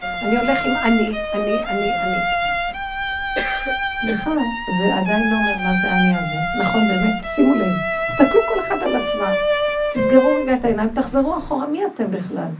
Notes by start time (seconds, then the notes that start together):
0.00 F5
1.12 D#5
1.65 F5
2.73 G5
4.37 A#5
5.05 G#5
5.58 G5
6.13 F5
7.23 E5
8.85 D5
9.94 C5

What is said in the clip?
אני הולך עם אני, אני, אני, אני. סליחה, זה עדיין לא אומר מה זה אני הזה. נכון, באמת, שימו לב. תסתכלו כל אחד על עצמה. תסגרו רגע את העיניים, תחזרו אחורה, מי אתם בכלל?